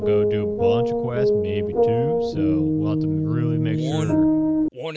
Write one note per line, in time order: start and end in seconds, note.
0.00 0.58 G#3
0.58 1.14 A#3
1.14 1.72 G#3
1.75 2.32 A#3
2.32 4.07 D#3
4.08 4.67 D#4